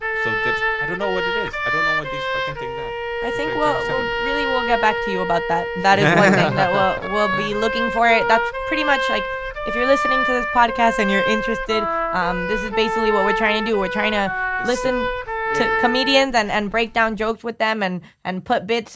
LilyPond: \new Staff \with { instrumentName = "oboe" } { \time 4/4 \tempo 4 = 118 a'2 ais'4 d''4 | c''4 ais'2.~ | ais'1~ | ais'8. c''4 cis''4 c''4 ais'16~ |
ais'8. c''2 d''4~ d''16~ | d''4 c''2 e'4 | b'4 a'2 b'4 | fis'4 b'4 a'2 | }